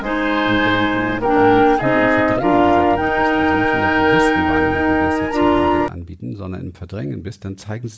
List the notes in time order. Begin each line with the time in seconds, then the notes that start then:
0.00 G#3 D#4 C5 G#5
1.19 A#3 A#4 G5
1.26 D4
1.77 C4 D#4 G#4 D#5
2.37 D4 F4 A#4 F5
2.96 D#4 G5
3.56 D#3
4.72 D#4
5.17 G#5
5.30 D4 F4 A#5